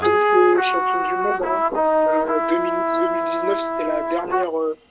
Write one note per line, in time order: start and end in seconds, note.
0.01 0.56 G#4
0.56 1.42 F#4
1.43 1.71 E4
1.75 2.27 D#4
2.27 4.27 E4
4.31 4.43 F#4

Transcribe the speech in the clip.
quadruple champion du monde. Hein. Euh, 2000 2019, c'était la dernière,